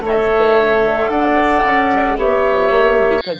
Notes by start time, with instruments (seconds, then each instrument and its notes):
0.00 bassoon A3, clarinet A4, oboe C#5, flute E5
1.09 bassoon D4, oboe D5, flute F#5
1.63 bassoon C#4
2.17 bassoon B3, clarinet G4, oboe C#5, flute E5
2.70 bassoon A#3